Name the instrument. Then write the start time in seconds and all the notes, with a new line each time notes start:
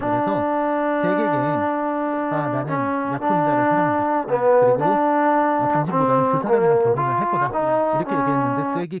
trombone
0.00 D4
2.67 C#4
3.20 D4
4.29 B3
4.79 D4
5.91 C4
6.47 A#3
6.96 F4
7.53 D#4
8.05 C#4